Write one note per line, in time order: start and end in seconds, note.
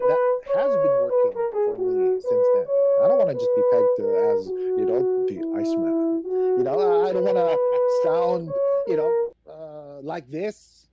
0.00 0.43 B4
0.46 1.09 C#5
1.09 1.31 B4
1.35 1.53 A#4
1.53 1.75 G#4
1.78 2.22 F#4
2.24 2.65 B4
2.65 3.32 C#5
3.33 3.99 B4
3.99 4.44 A#4
4.45 5.34 F#4
5.36 6.24 E4
6.24 6.68 F#4
6.68 7.09 G#4
7.09 8.42 B4
8.46 8.85 C#5
8.85 9.29 A#4